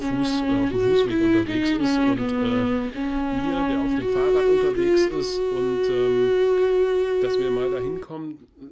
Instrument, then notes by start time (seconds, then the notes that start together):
viola
0.00 C#4
0.71 F#4
1.09 E4
1.47 D#4
1.79 C#4
2.18 B3
2.94 C#4
4.01 F#4
4.75 F4
5.11 F#4